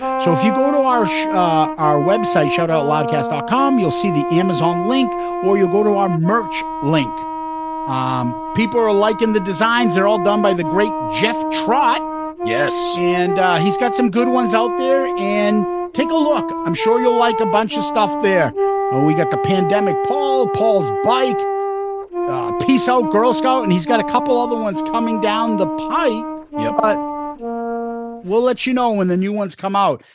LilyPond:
\new Staff \with { instrumentName = "saxophone" } { \time 4/4 \tempo 4 = 68 c'4 dis'4 f'4 ais4 | f'2. dis'4~ | dis'2. f'4 | dis'2 f'4 g'4 |
f'2 e'4 a'4 | d'4 g'2.~ | g'4 f'4 dis'4 d'4 | dis'2 d'4 ais4 | }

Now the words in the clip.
so if you go to our uh, our website shoutitoutloudcast.com you'll see the amazon link or you'll go to our merch link um people are liking the designs they're all done by the great jeff trott Yes. and uh, he's got some good ones out there. And take a look. I'm sure you'll like a bunch of stuff there. Oh, we got the pandemic Paul, Paul's bike, uh, Peace Out Girl Scout, and he's got a couple other ones coming down the pipe. Yep. But we'll let you know when the new ones come out.